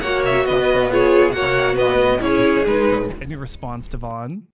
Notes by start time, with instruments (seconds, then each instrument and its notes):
0.00 cello A#3, viola F#4, violin C#5 F#5
0.25 violin E5
0.45 cello B3, violin B4 D#5
0.91 viola F4, violin G#4 C#5
1.32 cello A#3, viola F#4, violin C#5 F#5
1.74 cello B3, violin B4 D#5
2.19 cello C#4, viola E4, violin G#4 C#5
2.65 cello G#3, viola D#4, violin B4